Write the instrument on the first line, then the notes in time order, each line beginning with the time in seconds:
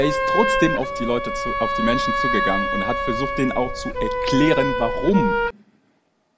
oboe
0.00 C5
0.81 C#5
3.94 B4
5.12 A#4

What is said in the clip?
er ist trotzdem auf die Leute, zu, auf die Menschen zugegangen und hat versucht, denen auch zu erklären, warum.